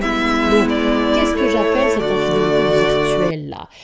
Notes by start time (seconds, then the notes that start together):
0.00 G#3 B3 E4 E5
0.68 D5
1.33 A3 C#5
1.99 D3 F#4 D5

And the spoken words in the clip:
Donc, qu'est-ce que j'appelle cette infidélité virtuelle là?